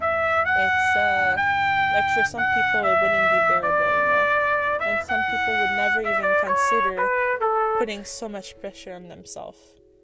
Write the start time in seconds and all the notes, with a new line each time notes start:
0.00 E5
0.44 F#5
1.36 G5
2.37 F#5
2.83 E5
3.62 D5
4.79 E5
5.08 F#5
6.04 E5
6.22 D5
6.47 C#5
6.97 B4
7.40 A4